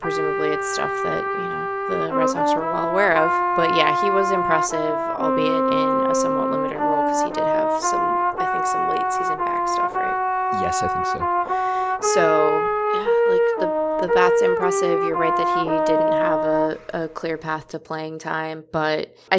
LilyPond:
\new Staff \with { instrumentName = "trombone" } { \time 4/4 \tempo 4 = 115 g'1 | c'8 d'8 e'4 f'2~ | f'4 e'4 c'2~ | c'4 d'4 dis'4 f'4 |
fis'2 f'4 fis'4~ | fis'4. f'8 fis'4 gis'4~ | gis'4 ais'4 dis'4 ais'4 | g'4 f'4 dis'2 | }